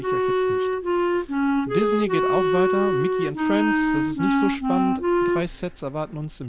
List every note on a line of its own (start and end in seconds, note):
0.00 0.82 F#4
0.82 1.24 F4
1.28 1.67 C#4
1.67 2.06 G#4
2.06 3.31 F#4
3.34 4.14 D#4
4.14 4.56 C#4
4.59 4.99 C4
4.99 5.41 F4